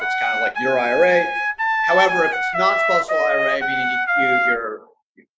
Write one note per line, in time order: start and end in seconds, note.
0.00 0.51 F#5
0.54 1.56 G#5
1.58 2.08 A5
2.08 2.32 G#5
2.32 2.54 F#5
2.54 3.04 E5
3.08 3.58 D#5
3.60 4.07 F#5
4.07 4.58 F5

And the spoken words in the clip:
It's kind of like your IRA. However, if it's non-spousal IRA, meaning you, you you're